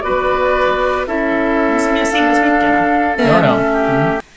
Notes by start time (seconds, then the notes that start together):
0.00 B3 F#4 B4 D5
1.06 C#4 E4 A4 E5
2.11 D4 F5
3.15 A3 C#4 E5
3.73 G4